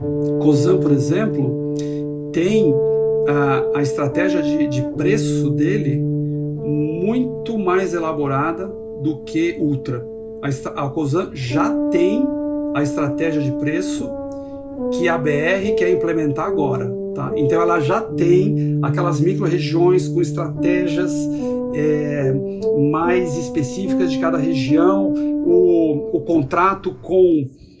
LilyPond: \new Staff \with { instrumentName = "tuba" } { \time 4/4 \tempo 4 = 73 d2. a4~ | a4 d'4 d2 | a1~ | a2 d'2~ |
d'4 cis'4 b4 a4 | g4 a4 d2~ | d4 d'4 b4 g8 a8 | b4 c'4 d'4 a4 | }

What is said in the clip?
Cosan, por exemplo, tem a, a estratégia de, de preço dele muito mais elaborada do que Ultra. A, a Cosan já tem a estratégia de preço que a BR quer implementar agora. Tá? Então ela já tem aquelas micro-regiões com estratégias é, mais específicas de cada região, o, o contrato com